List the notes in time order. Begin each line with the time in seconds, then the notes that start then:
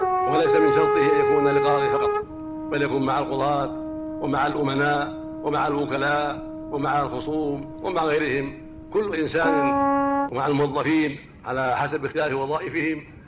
0.00 F#4
0.44 G#4
2.22 D#4
9.42 C#4